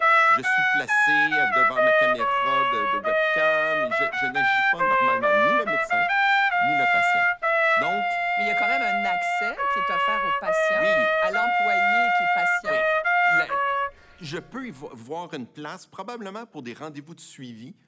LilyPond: \new Staff \with { instrumentName = "trumpet" } { \time 4/4 \tempo 4 = 138 e''4 fis''4 gis''4 fis''8 e''8 | dis''4 cis''2 dis''4~ | dis''4 e''8 fis''8 g''4 c''4 | d''4 e''8 f''8 g''4 f''4~ |
f''4 e''4 f''2~ | f''2 cis''2 | dis''2 f''2~ | f''4 dis''4 f''4 cis''4 | }